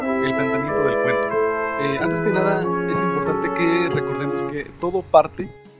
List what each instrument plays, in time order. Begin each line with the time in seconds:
0.00 tuba C4, trombone E4, horn G4, trumpet E5
0.33 horn A4
0.67 tuba G#3, horn B4, trumpet D5
1.30 tuba A3, horn A4, trumpet C5
1.95 tuba E3, horn G#4, trumpet B4
2.30 trombone D#4
2.58 tuba F3, trombone C#4, trumpet C#5
3.25 tuba F#3, trumpet A4
3.59 horn F#4
3.88 tuba C#3, trumpet G#4
4.23 horn F4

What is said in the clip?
el planteamiento del cuento. Eh, antes que nada, es importante que recordemos que todo parte